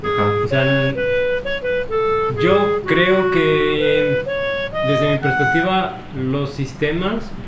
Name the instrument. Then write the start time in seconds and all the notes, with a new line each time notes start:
clarinet
0.02 G#4
0.50 C#5
0.95 B4
1.44 C#5
1.62 B4
1.88 A4
2.34 G#4
2.83 F#4
3.78 B4
4.25 C#5
4.72 D#5
5.21 F#5